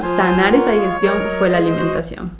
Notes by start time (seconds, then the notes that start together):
0.00 F3 F4 C5 G#5
0.49 A#3 C#5 F#5
0.74 G#3 F5
1.00 F#3 A#4 D#5
1.48 G#3 G#4 C5
1.76 F#4